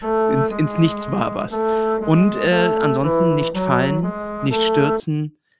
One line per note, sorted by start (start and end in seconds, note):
0.01 0.49 A3
0.49 1.49 G#3
1.50 2.00 A3
2.00 2.49 G#3
2.49 2.99 A3
3.02 3.52 E3
3.53 4.02 F#3
4.02 4.49 G#3
4.49 4.99 A3